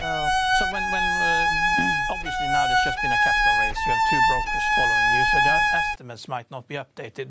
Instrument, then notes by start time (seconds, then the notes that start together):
violin
0.00 F#5
0.73 G#5
2.25 F#5
2.97 G#5
3.75 A5
4.46 G#5